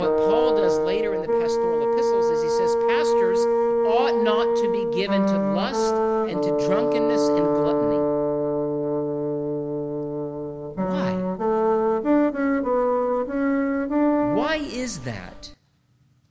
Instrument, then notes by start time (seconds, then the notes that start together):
bassoon
0.00 D#3
1.25 A#3
5.05 G3
5.70 A3
6.30 D3
10.76 F#3
11.38 A3
12.03 D4
12.32 C#4
12.63 B3
13.27 C#4
13.88 D4